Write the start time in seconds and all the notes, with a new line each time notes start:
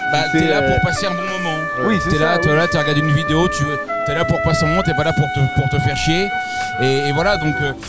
0.00 F#5
0.95 D5
3.87 E5
4.83 F#5